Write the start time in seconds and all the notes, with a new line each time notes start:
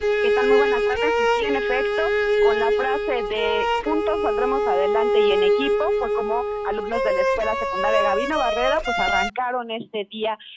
0.00 G#4
0.95 A#4
1.42 G#4
3.36 A#4
3.84 G#4
6.91 C5
7.41 C#5
8.32 D#5
8.84 F5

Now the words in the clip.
¿Qué tal? Muy buenas tardes. Y sí, en efecto, con la frase de juntos saldremos adelante y en equipo, fue como alumnos de la Escuela Secundaria Gabino Barreda, pues arrancaron este día